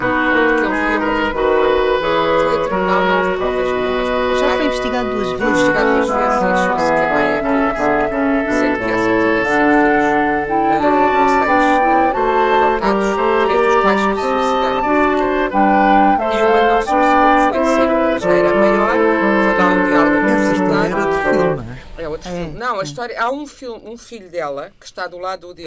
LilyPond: <<
  \new Staff \with { instrumentName = "flute" } { \time 4/4 \tempo 4 = 89 b'2. cis''4~ | cis''4 dis''2. | b'2 e''2~ | e''4 cis''4 fis''4. g''8 |
a''4 g''4 a''4 ais''4~ | ais''4 a''2 g''4 | e''8 f''8 g''4 e''4 d''4 | c''2 b'8 a'8 b'8 c''8 | }
  \new Staff \with { instrumentName = "oboe" } { \time 4/4 fis'4 gis'8 ais'8 b'2 | ais'4 b'2. | fis'4 e'8 fis'8 gis'4 a'8 gis'8 | a'1 |
d''2 c''4 ais'8 c''8 | d''4 dis''4 d''8 c''8 b'4 | c''4 d''4 c''8 b'8 a'4~ | a'2. g'4 | }
  \new Staff \with { instrumentName = "clarinet" } { \time 4/4 dis'2 fis'4 gis'4 | fis'1 | d'8 cis'8 b2 cis'8 b8 | cis'8 d'8 e'4 d'4. e'8 |
fis'4 d'8 e'8 fis'4 g'4~ | g'2 fis'4 d'4 | a'4 d'4 e'4 f'4 | e'4 d'2 g'8 fis'8 | }
  \new Staff \with { instrumentName = "bassoon" } { \time 4/4 b8 ais8 gis4 dis4 e4 | fis4 b,2. | b8 a8 gis8 fis8 e8 d8 cis8 d8 | cis8 b,8 a,4 d2 |
d'8 cis'8 b4 a4 g8 a8 | ais8 g8 c'4 d'4 g4 | a4 b4 c'4 f8 g8 | a8 g8 fis8 d8 g8 fis8 e8 d8 | }
>>